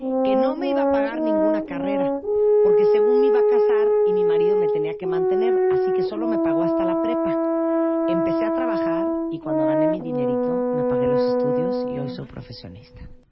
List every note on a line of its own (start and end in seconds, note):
0.00 0.55 C4
0.55 1.09 C#4
1.09 1.64 D#4
1.68 2.23 C#4
2.23 5.01 G#4
5.01 6.11 F#4
6.11 9.43 E4
9.43 9.98 D#4
9.99 12.21 B3